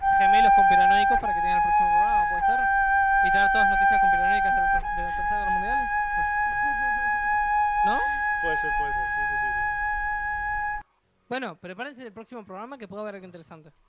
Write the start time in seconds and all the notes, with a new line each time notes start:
0.00 G5
1.22 G#5
2.40 G5
4.82 G#5